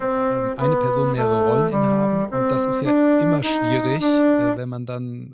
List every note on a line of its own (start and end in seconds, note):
0.00 0.56 C4
0.58 1.15 B3
1.17 1.70 A3
1.70 2.28 G3
2.30 2.84 C4
2.84 3.41 D4
3.42 3.99 D#4
3.99 4.57 D4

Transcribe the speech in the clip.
eine Person mehrere Rollen inhaben und das ist ja immer schwierig, äh, wenn man dann